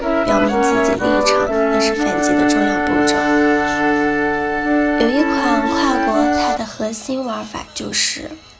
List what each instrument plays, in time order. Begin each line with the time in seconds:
0.00 bassoon C#4, clarinet E4, oboe A#4, flute E5
0.26 bassoon B3, clarinet D4, oboe B4
0.47 bassoon A#3, clarinet C#4, oboe C#5, flute F#5
0.73 flute E5
0.98 bassoon B3, clarinet D4, oboe F#4, flute D5
1.22 oboe D4, clarinet G4
1.46 bassoon A3, clarinet C#4, oboe A4, flute E5
1.93 clarinet D4, bassoon D4, flute F#5
2.92 bassoon D3
4.64 bassoon D4
5.11 bassoon C#4, clarinet E4, flute A5
5.40 clarinet D4
5.63 clarinet E4
5.88 flute G5
6.11 clarinet D4, bassoon D4, flute F#5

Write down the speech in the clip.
表明自己立场，也是反击的重要步骤。有一款跨国，它的核心玩法就是